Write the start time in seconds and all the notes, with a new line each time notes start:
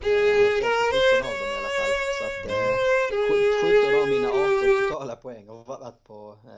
0.03 G#4
0.61 A#4
0.91 C5
1.22 C#5
2.48 C5
3.10 G#4
4.32 G4